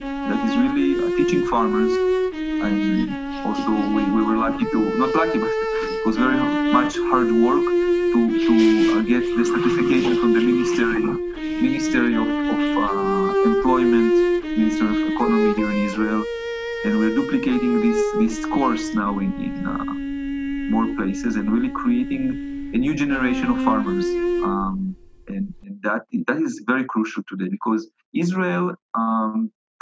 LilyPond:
\new Staff \with { instrumentName = "viola" } { \time 4/4 \tempo 4 = 78 cis'4 f'4 fis'4 dis'4 | cis'2 a'2 | d'4 f'4.~ f'16 e'4 f'16~ | f'2~ f'8. dis'4 d'16~ |
d'8. g'4 f'4 dis'4 gis'16~ | gis'16 c''8 ais'2 gis'4 dis'16~ | dis'8. cis'2.~ cis'16~ | cis'2 c'4 f'4 | }